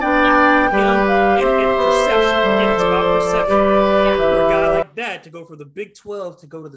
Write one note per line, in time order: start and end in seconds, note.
0.00 0.71 B3
0.00 0.70 D4
0.00 0.69 D5
0.00 1.05 G5
0.71 1.40 G3
0.71 2.08 G4
0.71 1.39 B4
1.07 1.42 F5
1.39 1.75 C4
1.39 3.46 C5
1.39 2.78 E5
1.76 2.09 B3
2.08 2.43 A3
2.08 3.46 A4
2.43 2.76 G3
2.76 3.45 F3
2.76 4.16 D5
3.47 4.16 G3
3.47 4.82 G4
3.47 4.82 B4
4.16 4.82 E3
4.16 4.82 E5